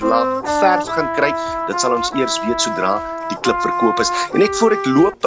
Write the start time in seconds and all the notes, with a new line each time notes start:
0.00 C4
0.45 D4
0.86 E4
1.72 F4
2.12 E4
3.43 F4
4.32 G4